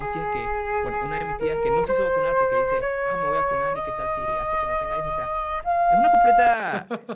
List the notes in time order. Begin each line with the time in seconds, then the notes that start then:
0.00 G#4
1.39 A#4
1.87 C5
2.81 C#5
3.75 D#5
5.64 F5